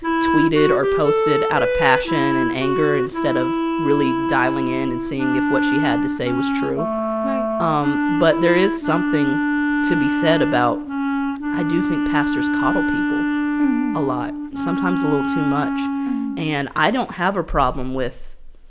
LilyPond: \new Staff \with { instrumentName = "clarinet" } { \time 4/4 \tempo 4 = 116 e'4 fis'8 g'8 a'4 b'4 | e'4 fis'4 e'2~ | e'2 d'2 | cis'4 a2 d'4 |
e'4 d'2.~ | d'4 cis'4 d'2~ | d'1 | cis'1 | }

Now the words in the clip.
tweeted or posted out of passion and anger instead of really dialing in and seeing if what she had to say was true. Right. Um, but there is something to be said about. I do think pastors coddle people mm-hmm. a lot, sometimes a little too much. Mm-hmm. And I don't have a problem with